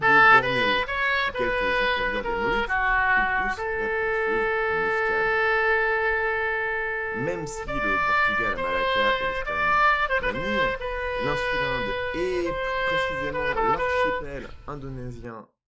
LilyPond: \new Staff \with { instrumentName = "oboe" } { \time 4/4 \tempo 4 = 135 a'4 b'4 cis''4 b'4~ | b'4 ais'4 fis'2 | a'1~ | a'1~ |
a'4~ a'16 d''2 c''8.~ | c''4~ c''16 d''4. c''16 b'16 c''8.~ | c''16 b'2.~ b'8. | c''2 b'8 a'8 b'4 | }